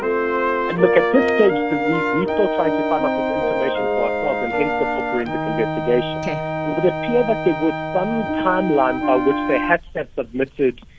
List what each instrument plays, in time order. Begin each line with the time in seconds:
0.00 tuba A3, trombone C4, horn F4, trumpet C5
0.76 tuba A#3, trombone A#3, trumpet D5
1.13 tuba C4, trumpet D#5
1.48 tuba D4, horn A#4, trumpet F5
1.91 trombone F4
2.26 trombone D#4, tuba D#4, trumpet G5
2.62 tuba D4
2.98 tuba C4, horn C5
3.40 tuba A#3
3.74 tuba G#3, trumpet F5
4.50 tuba A#3, trombone D4, horn A#4
5.24 tuba D#3, trombone D#4, trumpet G5
8.26 tuba D#4
9.00 tuba D4, trombone F4